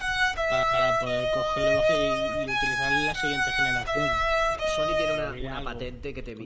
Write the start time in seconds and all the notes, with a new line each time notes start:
0.00 F#5
0.37 E5
1.06 D#5
2.47 G#5
3.14 F#5
3.86 E5
4.58 D#5